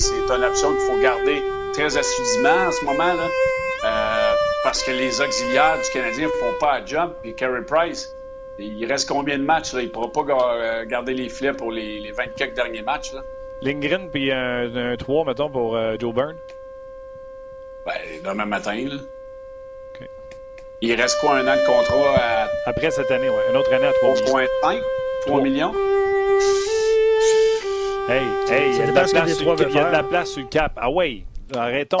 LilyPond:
\new Staff \with { instrumentName = "violin" } { \time 4/4 \tempo 4 = 63 g'2 b'4 c''4 | d''4 c''4. b'8 c''4~ | c''1~ | c''1~ |
c''1~ | c''2 d''2 | c''2. g'4 | a'4 g'2. | }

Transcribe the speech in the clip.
c'est une option qu'il faut garder très assidûment en ce moment, là. Euh, parce que les auxiliaires du Canadien ne font pas un job. Puis Carey Price, il reste combien de matchs? Là? Il ne pourra pas euh, garder les filets pour les, les 24 derniers matchs. Là. Lindgren puis un, un 3, mettons, pour euh, Joe Byrne. Ben, demain matin. Là. Il reste quoi, un an de contrat à Après cette année, oui. Une autre année à 3 millions. 3,5? 3 Trois. millions? Hey, hey, il y y a de la place sur le cap. Ah ouais, arrêtons.